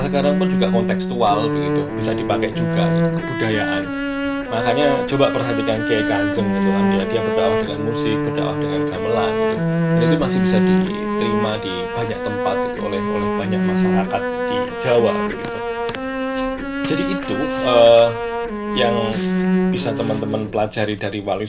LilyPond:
\new Staff \with { instrumentName = "cello" } { \time 4/4 \tempo 4 = 94 fis2 d4 a,4 | e4 e'8 d'8 cis'4 b4 | cis'4 d'4 g4 a4 | d2 a4 e4 |
fis4 gis4 ais4 b4 | gis4 fis4 b4 ais8 gis8 | ais4 c'4 cis'4 c'4 | ais4 gis4 fis4 cis4 | }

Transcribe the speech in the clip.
sekarang pun juga kontekstual begitu, bisa dipakai juga gitu, kebudayaan. Makanya coba perhatikan Kiai Kanjeng gitu kan, ya dia berdakwah dengan musik, berdakwah dengan gamelan gitu dan itu masih bisa diterima di banyak tempat itu oleh oleh banyak masyarakat di Jawa begitu. Jadi itu uh, yang bisa teman-teman pelajari dari Wali